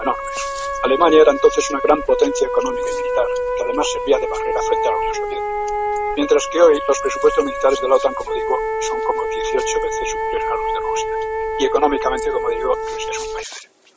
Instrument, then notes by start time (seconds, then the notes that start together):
flute
0.00 C#5
2.07 B4
4.10 A4
5.13 G#4
6.19 C#5
8.26 A4